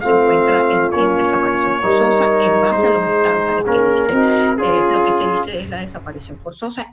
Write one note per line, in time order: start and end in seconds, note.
0.00 0.93 A3
0.00 0.92 C4
0.00 1.83 F4
0.00 0.91 F5
0.91 1.84 A#3
0.91 1.82 C#4
0.91 2.71 C#5
1.82 2.74 G3
1.82 3.63 D#4
1.82 2.74 A#4
2.71 3.65 G#3
2.71 4.11 G#4
2.71 3.62 C5
3.65 4.11 A#3
3.65 4.11 C#4
3.65 4.57 A#4
4.11 4.57 C4
4.11 4.57 D#4
4.11 4.57 F#4
4.57 5.48 C#4
4.57 5.48 F4
4.57 5.50 F4
4.57 5.48 G#4